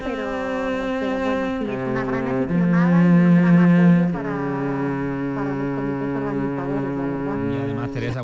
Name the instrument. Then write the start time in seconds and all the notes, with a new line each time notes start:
cello
0.00 C4
1.66 C3
2.47 F3
4.12 C#3